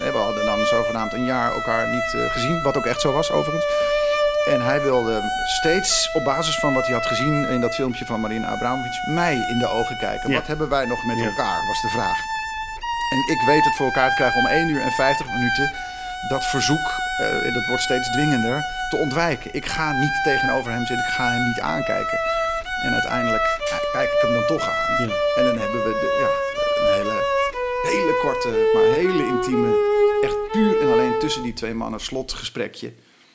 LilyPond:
\new Staff \with { instrumentName = "violin" } { \time 4/4 \tempo 4 = 61 d''4 e''2 d''4~ | d''4 fis''4 e''2 | fis''2. a''4~ | a''4 ais''8 a''8 g''4 a''8 g''8 |
fis''1 | g''4 fis''4 e''4 fis''8 e''8 | d''4 e''8 d''8 cis''4 d''8 cis''8 | b'4 a'8 fis'8 gis'4 a'4 | }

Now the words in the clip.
hè, We hadden dan zogenaamd een jaar elkaar niet eh, gezien, wat ook echt zo was overigens. En hij wilde steeds op basis van wat hij had gezien in dat filmpje van Marina Abramovic mij in de ogen kijken. Ja. Wat hebben wij nog met Ja. elkaar, was de vraag. En ik weet het voor elkaar te krijgen om 1 uur en 50 minuten dat verzoek, eh, dat wordt steeds dwingender, te ontwijken. Ik ga niet tegenover hem zitten, ik ga hem niet aankijken. En uiteindelijk kijk ik hem dan toch aan. Ja. En dan hebben we de, ja, een hele, hele korte, maar hele intieme, echt puur en alleen tussen die twee mannen slotgesprekje.